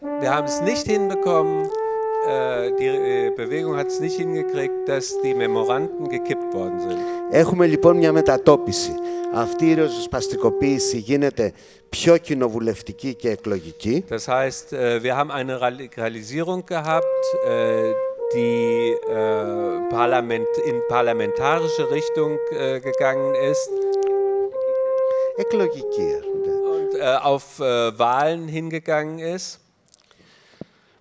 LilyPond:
\new Staff \with { instrumentName = "horn" } { \time 4/4 \tempo 4 = 71 d'4 g'4 a'4 g'4 | fis'2 g'4 f'4~ | f'4 g'4 f'2 | g'4 ais'2.~ |
ais'1 | c''4. ais'4 a'8 f'4 | ais'2. c''4 | g'4 c''4 ais'8 gis'8 g'4 | }